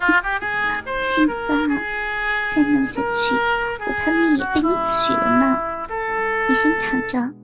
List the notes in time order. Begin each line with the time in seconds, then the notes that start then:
0.00 F4
0.23 G4
0.40 G#4
0.86 C5
1.27 A#4
1.68 G#4
2.95 A#4
3.79 G#4
4.38 F#4
4.62 E4
5.89 A4